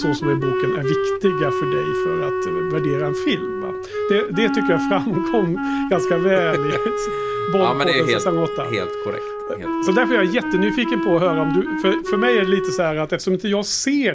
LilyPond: \new Staff \with { instrumentName = "clarinet" } { \time 4/4 \tempo 4 = 150 d'8 e'8 fis'4 g'4 fis'4~ | fis'1~ | fis'4.~ fis'16 gis'4 cis'4~ cis'16~ | cis'8. e'4 cis'4 fis'4 gis'16~ |
gis'1~ | gis'1 | e'2 dis'4 e'4 | cis'4 dis'8 e'8 fis'2 | }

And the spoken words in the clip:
så som är i boken är viktiga för dig för att eh, värdera en film. Det, det tycker jag framkom ganska väl i Ja, Bondpodden är säsong helt, 8. helt korrekt. Helt Så därför är jag jättenyfiken på att höra om du... För, för mig är det lite så här att eftersom inte jag ser